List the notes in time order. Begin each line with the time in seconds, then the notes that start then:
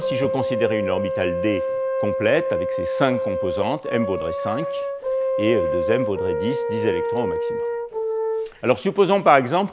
0.00 C5
3.82 C#5
5.02 C5
6.14 A#4
7.91 A4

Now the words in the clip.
Si je considérais une orbitale d complète avec ses 5 composantes, m vaudrait 5 et 2m vaudrait 10, 10 électrons au maximum. Alors supposons par exemple